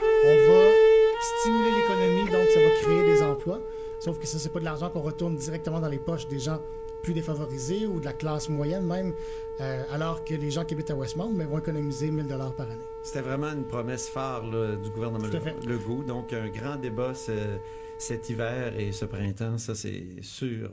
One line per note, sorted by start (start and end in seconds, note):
0.00 1.13 A4
1.13 2.26 A#4
2.28 2.83 A4
2.83 3.38 G#4
3.38 19.23 A4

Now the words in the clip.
on va stimuler l'économie, donc ça va créer des emplois. Sauf que ça, c'est pas de l'argent qu'on retourne directement dans les poches des gens plus défavorisés ou de la classe moyenne même, euh, alors que les gens qui habitent à Westmount mais, vont économiser 1000 dollars par année. C'était vraiment une promesse phare là, du gouvernement Tout à fait. Legault. Donc, un grand débat ce- cet hiver et ce printemps, ça c'est sûr.